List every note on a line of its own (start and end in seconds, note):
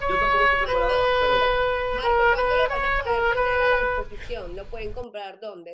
0.00 0.67 C#5
0.67 2.02 B4
2.03 2.36 A#4
2.36 2.69 B4
2.69 3.02 C#5
3.05 3.35 A#4
3.35 4.02 B4